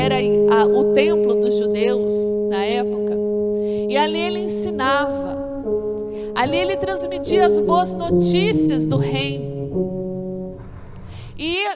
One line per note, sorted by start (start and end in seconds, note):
0.00 4.83 G#3
4.83 5.64 C#4
5.64 6.45 G#3
6.45 7.26 C#4
7.28 7.64 G#3
7.64 8.05 F#3
8.09 8.49 F3
8.49 8.90 D#3
8.90 9.71 C#3
9.73 10.54 F#3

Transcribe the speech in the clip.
era o templo dos judeus na época, e ali ele ensinava. Ali ele transmitia as boas notícias do reino. E